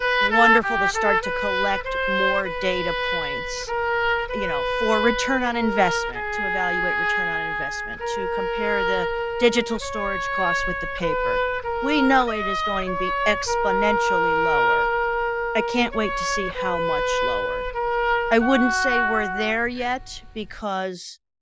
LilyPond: \new Staff \with { instrumentName = "oboe" } { \time 4/4 \tempo 4 = 98 b'8 a'8 g'8 a'8 b'4 c''4 | b'2 ais'4 b'4~ | b'4 ais'4 gis'2~ | gis'4 ais'2. |
cis''2 b'4 ais'4 | dis''4 cis''4 ais'2~ | ais'2 cis''4 b'4~ | b'4 ais'4 fis'2 | }